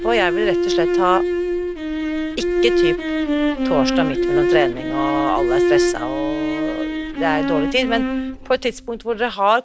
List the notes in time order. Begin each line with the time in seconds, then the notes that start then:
0.00 F4
1.76 D#4
2.40 F4
2.98 D#4
3.26 D4
3.55 C4
4.14 F4
4.78 D#4
5.35 F4
5.94 D#4
7.14 C#4
7.74 C4